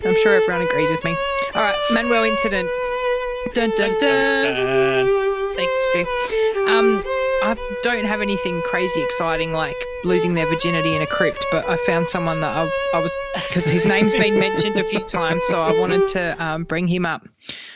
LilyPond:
\new Staff \with { instrumentName = "violin" } { \time 4/4 \tempo 4 = 119 a'4 b'4 cis''4 d''4 | cis''4 b'2 a'4~ | a'4 g'2 c''4 | b'8 a'8 g'4 c''4 b'4~ |
b'1 | a'8 b'8 cis''4 d''8 cis''8 b'4 | cis''2. a'4~ | a'2 b'4 a'8 g'8 | }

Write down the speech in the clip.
I'm sure everyone agrees with me. All right, Manuel incident. Dun dun dun. Dun. Thank you, Stu. Um, I don't have anything crazy exciting like losing their virginity in a crypt, but I found someone that I, I was because his name's been mentioned a few times, so I wanted to um, bring him up.